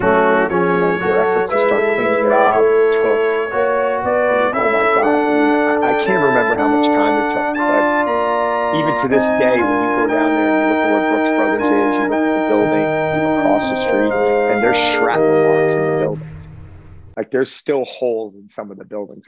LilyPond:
<<
  \new Staff \with { instrumentName = "trumpet" } { \time 4/4 \tempo 4 = 119 fis'4 cis''2 e''4~ | e''8 d''8 cis''2. | d''4 e''4 fis''4. g''8 | a''4 fis''2 a''4 |
ais''2 gis''2 | g''2. gis''4 | g''1 | f''2 dis''2 | }
  \new Staff \with { instrumentName = "horn" } { \time 4/4 cis'4 gis'4 a'4 b'8 a'8 | b'4 a'2 cis''4 | b'4 a'2.~ | a'2. d''4~ |
d''2 dis''4 ais'4~ | ais'1~ | ais'2. c''4~ | c''4 ais'8 gis'8 g'2 | }
  \new Staff \with { instrumentName = "trombone" } { \time 4/4 a4 cis'4 fis'4 e'4~ | e'2. fis'4~ | fis'4 e'4 d'2 | e'4 d'2 f'4~ |
f'2 dis'4 f'4 | dis'2. f'4 | dis'1~ | dis'4 d'4 ais2 | }
  \new Staff \with { instrumentName = "tuba" } { \time 4/4 fis4 f4 fis4 gis4~ | gis4 a2 ais4 | b4 cis'4 d'2 | cis'4 d'2. |
ais2 c'4 d'4 | dis'2. d'4 | dis'4 dis4 dis'8 d'8 c'8 ais8 | gis4 ais4 dis2 | }
>>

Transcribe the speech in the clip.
And then they you know their efforts to start cleaning it up took i mean oh my god. I mean I, can't remember how much time it took but even to this day when you go down there and you look at where brooks brothers is you look at the buildings across the street and there's shrapnel marks in the buildings. Like there's still holes in some of the buildings.